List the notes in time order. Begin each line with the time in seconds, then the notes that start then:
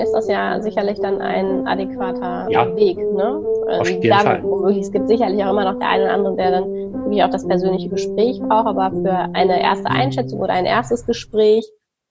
0.00 A3
0.23 G3
0.47 F#3
0.96 G3
1.47 C4
1.95 B3
2.44 A3
2.95 G#3
3.41 A3
4.42 G3
4.94 C4
5.43 B3
5.90 A3
6.41 G3
6.93 C4
7.44 F3
7.91 G3
8.39 C4
8.91 F3
9.37 G3
9.88 C3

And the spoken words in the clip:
ist das ja sicherlich dann ein adäquater ja, Weg. Ne? Auf ähm, jeden da, Fall. Womöglich, es gibt sicherlich auch immer noch der eine oder andere, der dann wirklich auch das persönliche Gespräch braucht, aber für eine erste Einschätzung oder ein erstes Gespräch